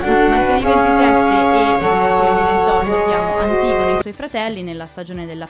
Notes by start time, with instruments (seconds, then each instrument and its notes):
0.00 double bass D4, saxophone F#4, viola A4, flute F#5
0.32 viola B4
0.61 double bass C#4, saxophone G#4, viola C#5, flute F5
1.80 double bass F#3, saxophone A4, flute F#5
2.85 double bass G#3, saxophone G#4, flute D#5
3.43 saxophone F#4, viola C5